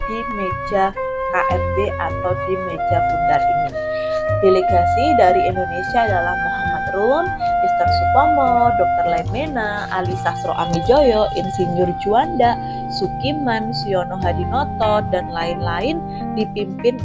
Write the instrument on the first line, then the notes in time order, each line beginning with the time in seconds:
flute
0.00 C#5
0.95 C5
1.88 C#5
2.77 F5
3.71 D#5
4.59 F5
5.54 G5
7.38 F5
9.21 G5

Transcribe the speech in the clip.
di meja KMB atau di meja bundar ini. Delegasi dari Indonesia adalah Muhammad Run, Mr. Supomo, Dr. Lemena, Ali Sastro Amijoyo, Insinyur Juanda, Sukiman, Siono Hadinoto, dan lain-lain dipimpin